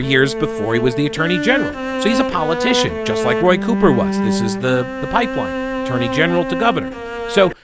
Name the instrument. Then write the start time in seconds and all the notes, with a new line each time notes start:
cello
0.02 A3
1.15 D4
1.73 C4
2.34 B3
2.87 A3
3.46 G3
4.61 C4
6.92 A#3